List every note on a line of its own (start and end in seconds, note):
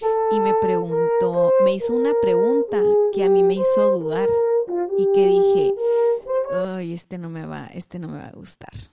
0.01 0.88 A4
0.88 1.33 A#4
1.33 1.78 C5
1.80 2.68 A#4
2.68 3.12 G#4
3.12 3.56 G4
3.56 4.00 C5
4.00 4.67 A#4
4.68 4.88 F4
4.88 5.77 G4
5.77 6.21 A#4
6.25 6.44 C5
6.44 6.65 C#5